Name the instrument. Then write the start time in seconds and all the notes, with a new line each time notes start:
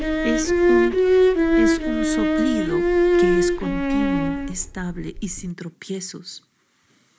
viola
0.00 D#4
0.46 F4
0.92 F#4
1.35 E4
1.80 D#4
2.68 F4
3.61 C#4